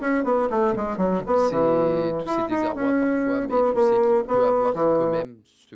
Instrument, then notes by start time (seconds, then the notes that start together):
bassoon
0.00 C#4
0.24 B3
0.50 A3
0.76 G#3
0.97 F#3
1.26 B3
1.50 E3
2.25 E4
2.49 D#4
2.74 C#4
3.49 B3
3.74 A#3
4.27 B3
4.74 E3